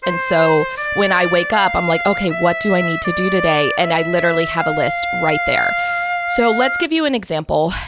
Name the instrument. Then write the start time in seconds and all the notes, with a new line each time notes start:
trumpet
0.02 C5
0.76 D5
1.53 F5
2.29 E5
3.03 D5
3.82 E5
4.58 F5